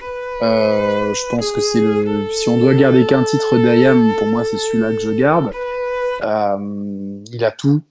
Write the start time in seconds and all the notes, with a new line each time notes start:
0.00 B4
1.39 G#4
2.05 A4
5.52 B4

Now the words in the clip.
Je pense que c'est le. Si on doit garder qu'un titre d'Ayam, pour moi, c'est celui-là que je garde. Il a tout.